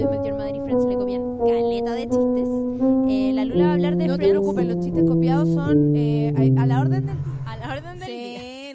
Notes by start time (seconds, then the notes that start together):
0.00 C#4
0.69 B3
1.39 A#3
2.09 B3
2.79 C4
3.54 F3
4.20 G3
4.57 F3
4.93 E3
5.65 D3
6.34 C3